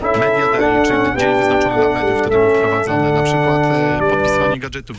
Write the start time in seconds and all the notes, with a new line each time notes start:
0.00 C#4 E4 A4 E5
0.56 D4 F#5
0.87 C#4
1.13 B3 D4 G4 G5
1.70 A3 A4 F#5
2.01 G3
2.29 A3 C#4 E5
2.86 D3 D4 F#5
3.98 G3 B4 D5